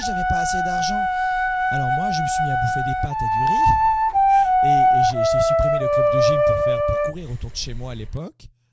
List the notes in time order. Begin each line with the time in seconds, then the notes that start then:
0.00 F#5
3.09 A5
4.12 G5
4.43 F#5
5.13 E5
5.79 D5